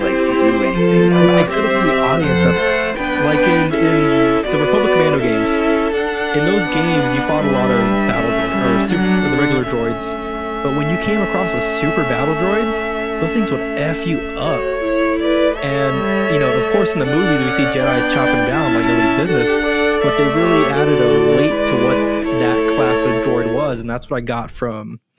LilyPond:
<<
  \new Staff \with { instrumentName = "violin" } { \time 4/4 \tempo 4 = 81 c''4. d''8 e''4 fis''4 | g''4 e''4 d''4 e''4 | fis''2 e''2 | fis''4 e''2.~ |
e''2.~ e''8 cis''8~ | cis''8 d''8 e''2 fis''4 | g''4 a''4 fis''4 e''4 | d''2 cis''2 | }
  \new Staff \with { instrumentName = "violin" } { \time 4/4 g'4 a'8 b'8 c''8 e''8 c''4 | b'4 a'4 b'4 a'4~ | a'4 b'2 a'4~ | a'1~ |
a'1~ | a'8 b'8 cis''2 d''4~ | d''4 e''4 a'8 d''4 cis''8 | a'4 b'4 a'2 | }
  \new Staff \with { instrumentName = "viola" } { \time 4/4 e'4 f'4 g'4 a'4 | d'4 e'4 fis'4 e'4 | d'2. cis'4 | d'4 cis'2.~ |
cis'2.~ cis'8 fis'8 | e'4 a'2. | d'4 e'4 fis'16 g'16 a'4 g'8 | fis'4 e'2. | }
  \new Staff \with { instrumentName = "cello" } { \time 4/4 c'4 f4 c'4 f,8 a8 | b4 cis'4 b4 cis'4 | d'4 b4 g4 a8 g8 | fis8 d8 a2.~ |
a1~ | a4. g8 a4 d'8 cis'8 | b4 cis'4 d'4 a4 | d4 gis4 a2 | }
>>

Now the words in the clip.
like do anything about they it. They set up to the audience that, like in in the Republic Commando games. In those games, you fought a lot of battle droid or super or the regular droids, but when you came across a super battle droid, those things would f you up. And you know, of course, in the movies, we see Jedi's chopping them down like nobody's business, but they really added a weight to what that class of droid was, and that's what I got from